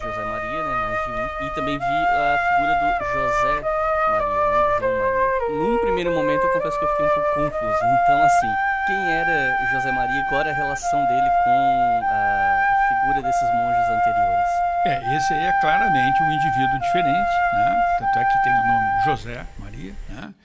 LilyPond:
\new Staff \with { instrumentName = "flute" } { \time 4/4 \tempo 4 = 100 dis''2. f''4~ | f''4 d''4 dis''4 d''4 | c''4 ais'4 c''4 d''4~ | d''8 dis''8 f''4 g''2~ |
g''2 f''2 | g''2 f''2~ | f''4 g''2. | f''2 g''2 | }